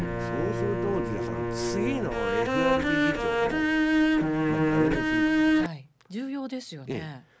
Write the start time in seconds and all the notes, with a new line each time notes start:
0.00 A#2
2.11 A#3
2.45 C4
2.82 D4
3.15 A#3
3.50 D#4
4.21 D#3
4.94 D#4